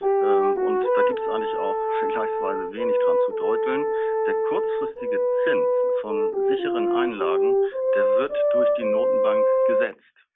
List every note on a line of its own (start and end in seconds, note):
0.01 0.56 G4
0.56 0.84 F#4
0.84 1.10 B4
1.10 2.75 A4
2.76 3.30 B4
3.30 4.95 A4
4.95 6.06 B4
6.06 6.32 A4
6.32 6.58 G4
6.58 7.13 F4
7.16 7.71 G4
7.72 8.27 C5
8.29 8.80 D5
8.80 9.90 C5